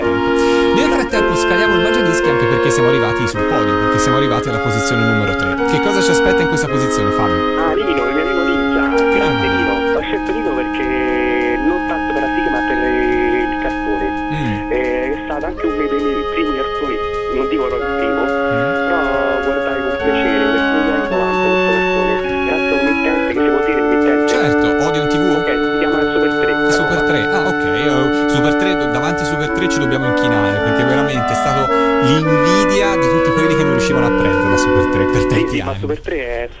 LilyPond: <<
  \new Staff \with { instrumentName = "oboe" } { \time 4/4 \tempo 4 = 54 ais'4 c''4 cis''4 dis''4 | f''4 fis''4 dis''4 f''4 | g''4 gis''2.~ | gis''2 dis''2 |
f''2 fis''4 a''4 | gis''4 fis''2.~ | fis''1 | e''4 d''8 cis''4 b'4. | }
  \new Staff \with { instrumentName = "clarinet" } { \time 4/4 f'4 c''4. ais'8 gis'4~ | gis'4 ais'4 gis'2 | ais'4 c''2.~ | c''1 |
cis''1~ | cis''8. b'16 a'2.~ | a'2. d''4~ | d''8 cis''8 b'4 ais'4 fis'4 | }
  \new Staff \with { instrumentName = "clarinet" } { \time 4/4 cis'4 f'2 dis'4 | cis'2 dis'4 cis'4~ | cis'4 dis'2.~ | dis'2 gis'2~ |
gis'2 cis'4 fis'4~ | fis'8 e'8 d'2.~ | d'2~ d'8 e'8 d'8 cis'8 | b8 cis'8 d'8 e'4 d'4. | }
  \new Staff \with { instrumentName = "bassoon" } { \time 4/4 ais4 a4 ais4 c'4 | cis'4 ais4 c'4 cis'4 | ais4 gis2.~ | gis1 |
cis'2 a8 gis8 fis4 | cis'4 d'2 d4~ | d4 d'4. cis'8 b8 a8 | gis8 ais8 b4 fis4 b,4 | }
>>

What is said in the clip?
contento. Nel Grazie. frattempo scaliamo il Mangiadischi anche perché siamo arrivati sul podio, perché siamo arrivati alla posizione numero 3. Che cosa ci aspetta in questa posizione, Fabio? Ah, Nino, il mio amico Ninja, grande mai? Nino. Ho scelto Nino perché non tanto per la sigla ma per il cartone. Mm. Eh, è stato anche uno dei primi, primi cartoni, non dico ero il primo, Mm. però guardai con piacere perché negli anni 90 questo cartone, grazie a un mittente che si può dire il mittente. Certo, Odeon TV? Ok, si chiama Super 3. a Super Roma. 3, ah ok, eh, Super 3, d- davanti a Super 3 ci dobbiamo inchinare perché veramente è stato l'invidia di tutti quelli che non riuscivano a prenderla Super 3 per Sì, tanti sì, ma anni. Super 3 è,